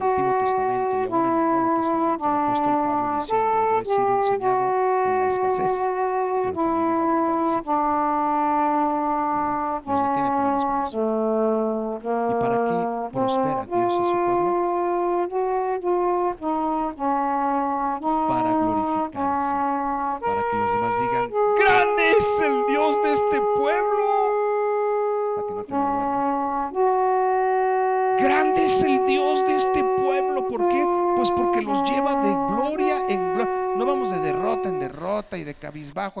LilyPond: \new Staff \with { instrumentName = "saxophone" } { \time 4/4 \tempo 4 = 55 fis'4 e'4 d'4 a'8 g'8 | fis'2 e'4 d'4~ | d'4 cis'4 a4 ais4 | c'8 f'4. fis'8 f'8 dis'8 cis'8~ |
cis'8 dis'4 cis'4 ais'4 gis'8~ | gis'2.~ gis'8 cis'8~ | cis'8 fis'2.~ fis'8 | f'4 cis'4 fis'2 | }